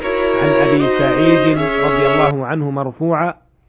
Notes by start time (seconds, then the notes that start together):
0.00 E4 F#4 A#4 C#5
0.79 D#4 C5 D#5
1.53 C#4 G#4 C#5 E5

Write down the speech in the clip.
عن أبي سعيد رضي الله عنه مرفوعا